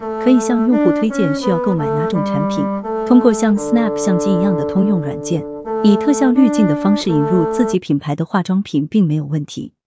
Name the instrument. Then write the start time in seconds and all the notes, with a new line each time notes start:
bassoon
0.00 A3
0.69 D4
1.09 C#4
1.40 B3
1.77 A3
2.12 G3
2.82 A3
3.54 D3
5.64 A3
6.33 D4
7.07 A3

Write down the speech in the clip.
可以向用户推荐需要购买哪种产品。通过像 Snap 相机一样的通用软件，以特效滤镜的方式引入自己品牌的化妆品，并没有问题。